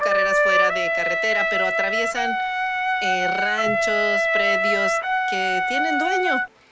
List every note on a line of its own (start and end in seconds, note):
0.00 0.69 D5
0.69 2.14 E5
2.15 3.57 F#5
3.57 5.02 E5
5.02 6.47 F#5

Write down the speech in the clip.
carreras fuera de carretera, pero atraviesan eh, ranchos, predios que tienen dueño